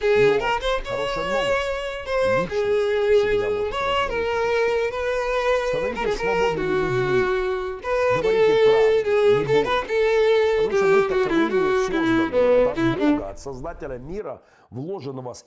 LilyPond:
\new Staff \with { instrumentName = "violin" } { \time 4/4 \tempo 4 = 146 gis'4 ais'8 c''8 cis''2~ | cis''4 c''4 gis'2~ | gis'4 cis''4 ais'2 | b'2~ b'8 ais'16 gis'16 ais'4 |
fis'2. b'4 | a'2 gis'4 a'8 b'8 | a'2 g'4 fis'8 e'8 | fis'4 e'4 b4 e'8 d'8 | }